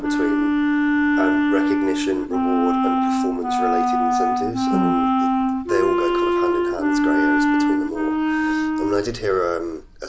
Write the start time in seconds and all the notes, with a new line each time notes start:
0.00 D4
2.27 C4
3.39 B3
4.51 C4
5.65 F4
6.77 D4
7.91 D#4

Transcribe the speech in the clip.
between um, recognition, reward, and performance related incentives. Mm. I mean, they all go kind of hand in hand. There's grey areas between them all. I mean, I did hear um, a